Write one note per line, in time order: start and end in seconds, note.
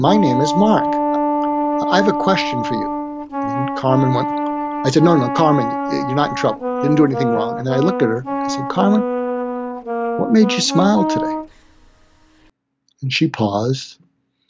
0.00 3.27 D4
3.27 3.82 C#4
3.84 4.93 D4
4.93 6.57 C#4
6.57 7.09 B3
7.09 7.64 A#3
7.64 8.19 B3
8.21 8.73 C#4
8.73 9.82 B3
9.82 10.37 A#3
10.37 10.64 B3
10.65 10.91 C#4
10.91 11.46 D#4